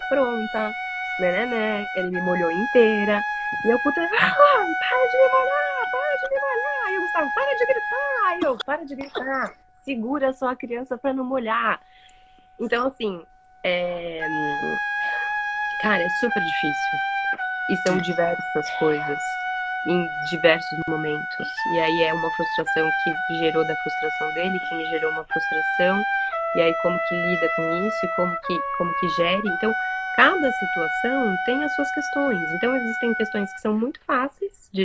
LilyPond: \new Staff \with { instrumentName = "trumpet" } { \time 4/4 \tempo 4 = 57 fis''2 gis''2 | fis''2 gis''2 | fis''1~ | fis''4. gis''2 g''8~ |
g''8 fis''2.~ fis''8~ | fis''8 a''4 g''8 fis''2 | g''4 e''2 cis''4 | fis''1 | }